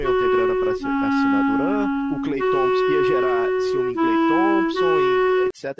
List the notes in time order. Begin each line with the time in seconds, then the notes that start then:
0.02 F#4
0.79 C#4
2.37 F#4
3.94 E4
4.73 F#4